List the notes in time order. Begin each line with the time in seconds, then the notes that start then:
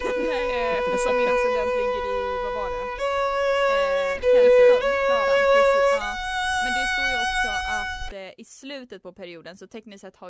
0.00 B4
2.98 C#5
4.22 B4
4.81 C#5
6.00 F#5